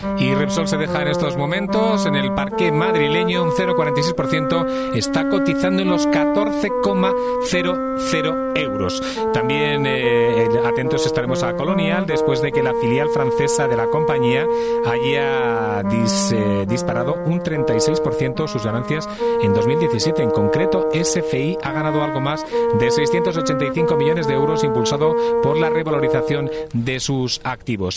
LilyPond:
\new Staff \with { instrumentName = "bassoon" } { \time 4/4 \tempo 4 = 72 g4 f4 g4 a4 | b4 c'4 cis'4 d'4 | b4 c'2 a4 | ais4 dis8 f8 g8 dis8 ais4~ |
ais2. g4 | f4 dis4 gis4 ais4 | dis2 dis'4 ais4 | c'8 ais8 a4 ais4 dis4 | }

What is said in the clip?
Y Repsol se deja en estos momentos en el parque madrileño un 0,46%, está cotizando en los 14,00 euros. También eh, atentos estaremos a Colonial después de que la filial francesa de la compañía haya eh, disparado un 36% sus ganancias en 2017. En concreto, SFI ha ganado algo más de 685 millones de euros impulsado por la revalorización de sus activos.